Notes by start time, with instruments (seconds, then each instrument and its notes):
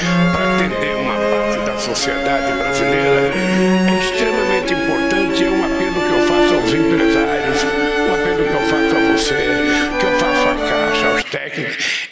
0.00 cello F3, viola G#4, violin C#5 F5
0.36 cello F#3
0.68 cello G#3, violin C5 D#5
1.98 cello C#4, violin C#5 F5
2.48 viola F#4
2.64 cello C#3, viola G#4
3.29 cello F#3, viola F#4, violin A#5
3.97 cello F#4
4.13 cello A3, violin A5
4.30 cello B3
4.63 cello C#4, viola E4, violin G#5
5.30 violin A5
5.94 cello D4, viola F4, violin D5
6.60 cello C#4, viola E4, violin A4
6.97 violin G5
7.26 cello D4, viola D4, violin F#5
8.44 violin G5
8.57 cello C#4, viola E4
9.23 cello D4, viola D4, violin F#5
9.90 cello B3, violin B4 G5
10.24 violin C#5
10.56 cello A3, violin D5 F#5
10.88 violin C#5